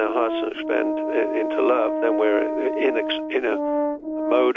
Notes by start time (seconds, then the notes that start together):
0.00 E4
0.54 D#4
3.47 D4
4.02 D#4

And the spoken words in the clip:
our hearts and expand into love, then we're in ex, in a, mode